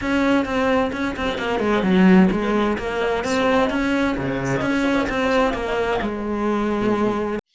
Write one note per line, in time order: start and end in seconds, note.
0.01 0.45 C#4
0.45 0.91 C4
0.92 1.15 C#4
1.16 1.38 C4
1.38 1.59 A#3
1.59 1.82 G#3
1.83 2.29 F#3
2.31 2.77 G#3
2.78 3.23 A#3
3.23 3.69 C4
3.69 4.16 C#4
4.17 4.61 C#3
4.61 5.07 C#4
5.08 5.53 C4
5.53 5.99 A#3
6.01 7.39 G#3